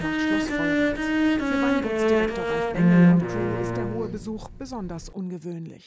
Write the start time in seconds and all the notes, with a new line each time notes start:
0.00 D#4
0.49 D4
0.96 D#4
1.39 C#4
1.83 A3
2.28 A#3
2.76 F3
3.20 A#2